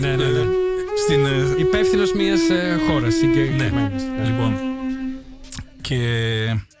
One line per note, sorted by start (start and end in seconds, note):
0.00 0.87 F#4
0.87 1.31 G#4
1.31 2.17 F#4
2.17 2.61 E4
2.61 3.04 D#4
3.04 3.48 E4
3.49 3.69 D#4
3.69 3.90 C#4
3.90 5.21 C4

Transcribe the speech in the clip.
Ναι, ναι, ναι. ε, Στην, ε, Υπεύθυνος μιας χώρας συγκεκριμένης. Ναι. Λοιπόν, και